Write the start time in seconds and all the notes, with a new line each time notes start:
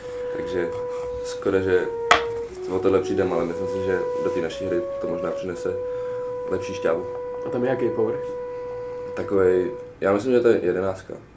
0.00 B4
1.49 A#4
2.49 F#4
3.47 B4
4.49 C#5
5.50 B4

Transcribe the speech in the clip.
Takže skoro, že o tohle přijdeme, ale myslím si, že do té naší hry to možná přinese lepší šťávu. A tam je jaký povrch? Takový, já myslím, že to je jedenáctka.